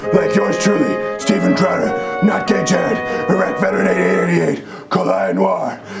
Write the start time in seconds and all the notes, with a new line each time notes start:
0.00 G#3 G#4 C5 D#5
1.20 C#4 C#5 E5
1.81 A#3 F#4 F#5
2.46 B3 B4 D#5
3.06 A#3
3.67 G#3 G#4 E5